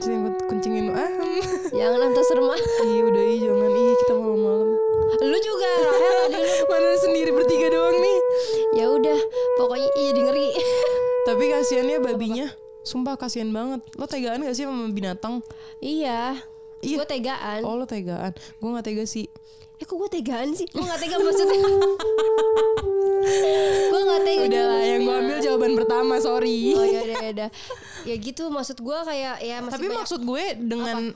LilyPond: \new Staff \with { instrumentName = "horn" } { \time 4/4 \tempo 4 = 71 fis'2 b'4 ais'4 | b'4 a'4. b'4 cis''8~ | cis''8 b'4. a'4 b'8 cis''8~ | cis''8 b'2 a'4.~ |
a'1~ | a'1~ | a'4 g'4 a'4 g'4~ | g'2 a'4. g'8 | }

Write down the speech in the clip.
Kencingin ah. hmm. Jangan antas rumah. Iya udah ih jangan ih kita malam-malam. Lu juga Rahel tadi lu. Mana sendiri bertiga doang nih. Ya udah, pokoknya iya jadi ngeri. Tapi kasihannya babinya. Sumpah kasihan banget. Lo tegaan gak sih sama binatang? iya. Iya. Gue tegaan. Oh lo tegaan. Gue gak tega sih. Eh kok gue tegaan sih? Gue gak tega maksudnya. gue gak tega Udah lah yang gue maksudnya. ambil jawaban pertama sorry. Oh ya udah ya. Ya gitu maksud gue kayak ya masih Tapi banyak- maksud gue dengan